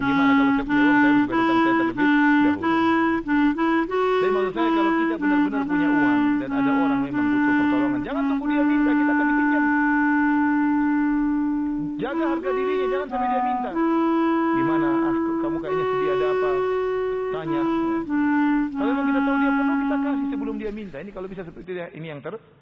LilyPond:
\new Staff \with { instrumentName = "clarinet" } { \time 4/4 \tempo 4 = 93 cis'4 d'4 e'4 d'4 | e'4 d'8 e'8 fis'4 e'4 | d'8 cis'16 d'4~ d'16 cis'4 d'4~ | d'8 cis'8 d'2.~ |
d'2~ d'8. e'8 fis'8.~ | fis'16 b4 e'2~ e'8.~ | e'16 fis'2~ fis'8. e'4 | d'4 cis'2. | }